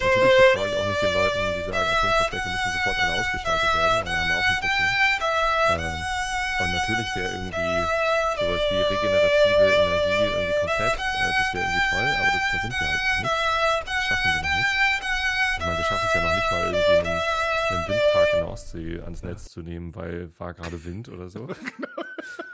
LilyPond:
\new Staff \with { instrumentName = "violin" } { \time 4/4 \tempo 4 = 104 c''4 d''2 e''4 | fis''2 e''4 fis''4 | g''4 e''4 fis''2~ | fis''4 e''4. d''4.~ |
d''2~ d''8 e''8 fis''4 | g''2 fis''4 e''4 | fis''4 g''4 fis''4 e''4~ | e''4 d''8 e''4. d''4 | }